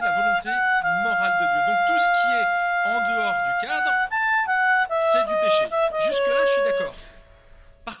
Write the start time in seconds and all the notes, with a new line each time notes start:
0.00 F5
0.45 F#5
0.82 F5
3.67 F#5
4.10 A5
4.46 F#5
4.89 E5
5.26 D#5
5.70 E5
5.91 D#5
6.11 C#5